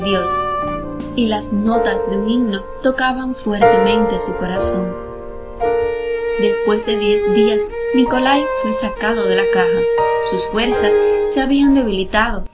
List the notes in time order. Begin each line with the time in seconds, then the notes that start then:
0.00 D5
0.83 C5
5.60 A#4
6.83 G#4
7.70 A#4
8.12 C5
8.95 A#4
10.61 G#4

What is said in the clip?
Dios, y las notas de un himno tocaban fuertemente su corazón. Después de diez días, Nikolai fue sacado de la caja. Sus fuerzas se habían debilitado